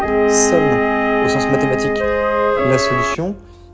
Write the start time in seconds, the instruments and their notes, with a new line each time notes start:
0.00 tuba G#3, clarinet C4, flute G#4, trumpet D#5
1.99 clarinet G#4, flute C5
2.55 tuba C#4, flute C#5, trumpet E5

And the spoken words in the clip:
sommes, au sens mathématique, la solution,